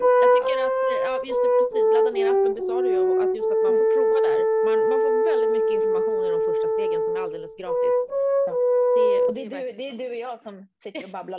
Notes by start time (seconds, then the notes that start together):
0.00 B4
0.42 C5
1.28 B4
1.71 A4
2.13 G4
2.58 F#4
3.38 A4
7.66 B4
8.08 C#5
8.50 B4